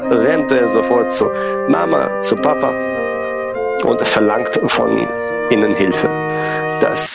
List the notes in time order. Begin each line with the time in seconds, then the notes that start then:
0.00 C4 D#4 C5 D#5
0.58 F4
1.20 G3 G4 D5
1.78 B4
2.36 C4 C5 D#5
2.94 A#3
3.54 A3 F4 F5
3.87 D#5
4.71 A#3 A#4 D5
5.89 D#3 F#4 D#5